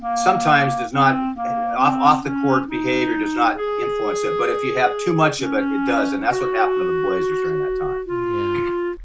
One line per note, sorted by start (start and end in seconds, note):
0.00 0.90 A#3
0.90 1.34 C4
1.34 1.77 A#3
1.77 2.21 C4
2.21 2.66 C#4
2.67 3.55 D#4
3.55 5.34 G#4
5.38 6.28 C#4
6.28 8.06 F#4
8.06 8.95 F4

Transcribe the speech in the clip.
sometimes does not off off the court behavior does not influence it, but if you have too much of it, it does, and that's what happened to the Blazers during that time. Yeah.